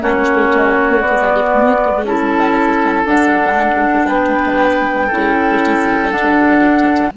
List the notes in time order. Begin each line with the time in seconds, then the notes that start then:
0.00 A#3 C#4 F#4 C#5
1.00 B3 D5
2.02 C#4 E4 A4 A5
3.05 D4 F#5
4.07 B3 B4 G5
5.06 C#4 E4 A4
6.10 D4 F#5